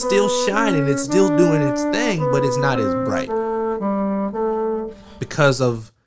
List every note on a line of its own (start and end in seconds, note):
0.00 0.51 B3
0.51 1.05 C#4
1.07 2.16 D4
2.17 2.71 B3
2.71 3.26 C4
3.26 3.79 A3
3.79 4.32 G3
4.32 4.86 A3